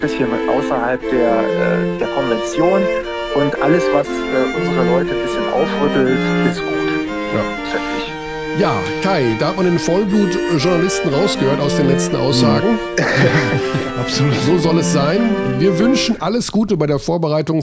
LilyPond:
<<
  \new Staff \with { instrumentName = "violin" } { \time 4/4 \tempo 4 = 119 a'2 c''2 | d''4 c''4 d''4 c''4 | f''2 d''4 dis''4 | f''4 g''4 f''2 |
g''1 | ais''4 g''4 f''8 dis''8 d''8 dis''8 | d''2 g''4 e''4~ | e''4 d''2 c''4 | }
  \new Staff \with { instrumentName = "violin" } { \time 4/4 e'2 a'2 | ais'4 c''4 ais'8 a'8 g'4 | f'8 g'8 a'4 ais'2 | gis'4 g'4 c''4 ais'4~ |
ais'1~ | ais'4 dis''8 d''8 c''8 ais'8 a'4 | ais'2 g'2 | a'2 g'2 | }
  \new Staff \with { instrumentName = "viola" } { \time 4/4 c'2 e'4 f'4~ | f'2. e'8 d'8 | c'4 f'2 ais8 c'8 | d'4 dis'2 d'4 |
dis'1 | f'4 g'4 c'4 f'4~ | f'2 d'4 c'4~ | c'2 b4 e'4 | }
  \new Staff \with { instrumentName = "cello" } { \time 4/4 a8 b8 c'8 b8 a8 g8 f4 | ais4 a4 ais2 | a4 f4 ais8 gis8 g4 | f4 dis4 gis4 ais4 |
dis2. dis'4 | d'4 c'8 ais8 a8 g8 f4 | ais2 b4 c'8 b8 | a8 g8 f4 g4 c4 | }
>>